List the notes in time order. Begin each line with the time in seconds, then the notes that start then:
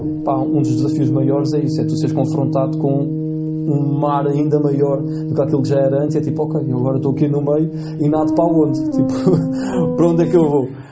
0.00 D#3
8.13 D#4
8.91 C4
9.71 B3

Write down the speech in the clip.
pá, um dos desafios maiores é isso, é tu seres confrontado com um mar ainda maior do que aquilo que já era antes, e é tipo, ok, agora estou aqui no meio e nada para onde? Tipo, para onde é que eu vou?